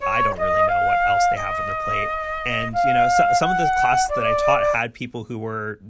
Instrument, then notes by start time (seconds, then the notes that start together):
flute
0.01 C#5
0.37 D#5
0.68 F5
1.35 D#5
2.73 F5
3.40 F#5
4.08 D5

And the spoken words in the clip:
I don't really know what else they have on their plate. And, you know, so, some of the classes that I taught had people who were